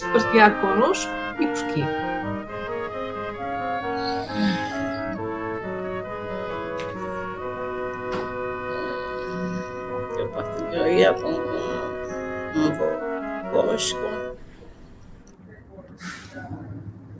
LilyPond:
<<
  \new Staff \with { instrumentName = "flute" } { \time 4/4 \tempo 4 = 134 c''8 d''8 dis''4 f''2 | g''4 dis''2~ dis''8 f''8~ | f''8 fis''4 gis''4 e''4 cis''8~ | cis''8 dis''2 cis''4.~ |
cis''8 dis''2.~ dis''8~ | dis''2. e''4 | fis''4 dis''2. | e''2. dis''4 | }
  \new Staff \with { instrumentName = "oboe" } { \time 4/4 a'4 g'4 c''4 ais'4~ | ais'4. c''8 cis''8 dis''8 c''8 cis''8~ | cis''4. gis'2 a'8~ | a'4 cis''8 b'2 ais'8~ |
ais'8 b'2.~ b'8~ | b'1 | cis''4 b'2 gis'4~ | gis'4 fis'8 gis'8 ais'4 b'4 | }
  \new Staff \with { instrumentName = "clarinet" } { \time 4/4 f'4 dis'2 d'4 | dis'4. gis'2~ gis'8~ | gis'8 cis'4 dis'4 cis'8 dis'8 e'8~ | e'8 fis'4 gis'2 fis'8~ |
fis'1~ | fis'2. gis'4 | fis'1 | e'8 dis'8 cis'4 fis'2 | }
  \new Staff \with { instrumentName = "bassoon" } { \time 4/4 f4 c'8 ais8 gis4 ais4 | dis8 f8 g8 gis8 ais8 c'8 gis8 cis'8 | c'8 ais4 c'4 cis'4 a8~ | a8 fis4 gis8 fis8 e4 fis8~ |
fis8 b,2.~ b,8~ | b,2 b8 ais8 gis4 | ais4 b2 c'4 | cis'8 b8 ais8 gis8 fis4 b4 | }
>>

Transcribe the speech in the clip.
de partilhar connosco e porquê? Eu partilharia com convosco.